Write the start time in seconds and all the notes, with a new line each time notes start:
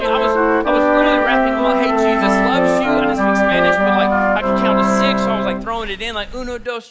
0.00 A3 E4 A4 C5
0.34 E4 F#4
0.63 B3 D4 G4 D5
1.24 C4 E5
1.55 B3
1.88 A3 A4
2.20 G3
2.52 F3 D5
2.82 D3 F4 E5
3.01 F5
3.15 G3 G4 D5
3.49 F3
3.76 G3 B3
4.10 F4
4.39 C3 G3 E4 C5